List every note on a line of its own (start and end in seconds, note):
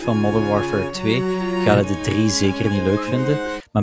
0.00 0.93 C#3
0.00 0.90 F4
0.00 2.71 C#5
0.00 0.90 G#5
0.93 1.80 F#3
0.93 1.39 F#4
0.93 1.82 A#5
1.39 1.83 F4
1.80 3.59 G#3
1.80 2.27 D#4
1.80 3.16 G#5
2.29 2.72 C#4
2.71 3.60 D#4
2.71 3.60 C5
3.17 3.60 F#5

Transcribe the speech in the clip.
van Modern Warfare 2, ga je de 3 zeker niet leuk vinden. Maar